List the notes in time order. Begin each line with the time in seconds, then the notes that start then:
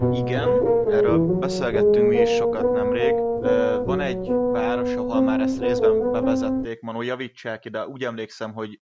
0.00 B2
0.42 B3
0.64 A#3
0.85 G#3
1.07 E3
1.27 F#3
1.72 G#3
2.14 A#3
2.59 B3
2.99 A#3
3.43 B3
3.86 F#3
4.27 B3
5.13 C4
5.61 B3
5.79 A3
6.00 B3
6.21 C4